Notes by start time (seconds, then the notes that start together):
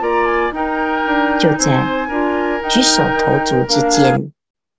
0.00 A#3 F4 D5 A#5
0.25 G#5
0.51 D#4 A#4 G5
1.06 D4
1.57 C4 C5 G#5
2.08 D4 F4 A#4
2.59 D#4 G5
3.13 D#3
3.66 A#3 D4 F5
3.91 G#4